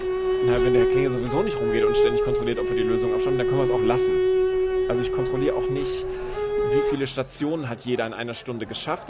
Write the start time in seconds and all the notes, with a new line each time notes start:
0.00 F#4
1.26 G#4
2.53 F#4
6.32 G#4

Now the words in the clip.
na, wenn der Herr Klinger sowieso nicht rumgeht und ständig kontrolliert, ob wir die Lösung abschreiben, dann können wir es auch lassen. Also ich kontrolliere auch nicht, wie viele Stationen hat jeder in einer Stunde geschafft.